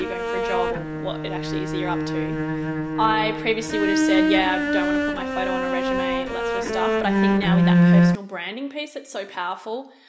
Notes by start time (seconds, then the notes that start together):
0.00 A#3
0.75 D#3
3.69 D#4
4.42 D4
5.16 C4
6.26 A#3
6.68 A3
7.04 G3
7.44 F3